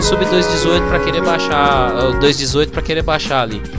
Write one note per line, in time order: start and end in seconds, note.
0.00 0.29 G#3
0.00 0.59 D#4
0.00 1.17 G#4
0.00 1.18 B4
0.31 0.60 F#3
0.60 0.87 F3
0.60 2.34 C#4
0.87 1.15 C#3
1.15 2.31 F#3
1.15 2.35 F#4
1.15 2.35 A#4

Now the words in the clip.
sub 2 18 para querer baixar, uh, 2 18 para querer baixar ali.